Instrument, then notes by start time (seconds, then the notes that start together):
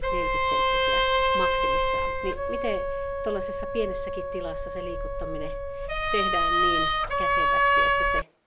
oboe
0.02 C5
2.35 C#5
5.88 D#5
7.09 C#5